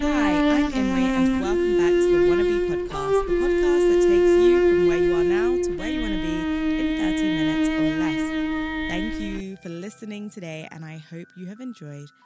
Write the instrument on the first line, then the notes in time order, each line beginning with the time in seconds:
viola
0.00 D4
0.71 C4
1.43 F4
2.91 G4
3.27 F4
5.78 D#4